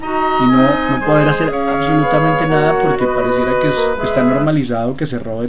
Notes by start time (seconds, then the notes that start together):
0.00 D#4 F#4 D#5 A#5
0.49 C4 D#4 G#5
0.99 G#3 G#4 C5
1.47 C#4 C#5 F5
2.01 B3
2.47 A#3 F#4 F#5
2.96 B3 B4 D#5
3.75 A#3
3.96 G#3 G#4 E5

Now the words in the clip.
y no, no poder hacer absolutamente nada porque pareciera que está normalizado que se robe